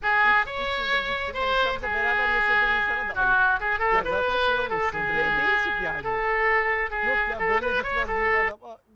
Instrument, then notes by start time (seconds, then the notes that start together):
oboe
0.02 G#4
0.45 C#5
1.33 C5
1.82 G#4
3.14 F#4
3.59 G#4
3.79 A4
4.05 B4
4.69 A4
4.92 G#4
6.03 A4
6.90 G#4
7.39 A4
7.61 B4
7.83 C#5
8.07 A4